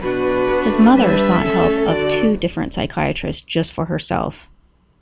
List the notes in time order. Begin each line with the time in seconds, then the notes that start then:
0.00 B2 D4 F#4 B4
0.49 B3
0.71 A3
0.93 G3 B4 E5
1.39 A3 C#4 A4
1.87 D3 F#4 D5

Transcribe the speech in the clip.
His mother sought help of two different psychiatrists just for herself.